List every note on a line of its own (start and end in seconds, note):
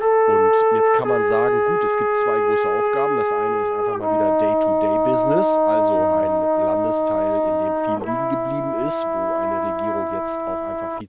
0.00 1.00 A4
1.03 4.00 G#4
4.00 8.00 D#4
8.02 11.01 E4